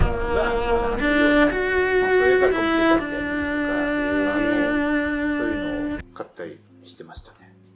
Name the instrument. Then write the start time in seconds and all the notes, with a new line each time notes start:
cello
0.00 A#3
1.00 D4
1.50 F#4
2.51 E4
2.98 D4